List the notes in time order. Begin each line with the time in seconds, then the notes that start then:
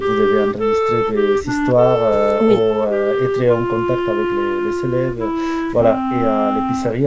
0.00 G4
0.57 A4
1.14 G4
1.43 D4
1.74 A4
2.88 G4
3.46 F4
5.17 E4
5.77 C4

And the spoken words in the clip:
vous devez enregistrer des histoires euh, ou euh, être en contact avec les, les, élèves. Voilà. Et à l'épicerie,